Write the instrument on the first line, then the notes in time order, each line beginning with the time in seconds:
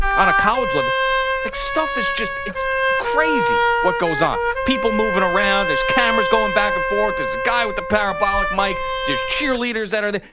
oboe
0.00 G4
0.53 C5
1.51 C#5
2.54 C5
3.03 A#4
4.04 G#4
4.32 A#4
4.54 C5
8.07 D5
8.57 C5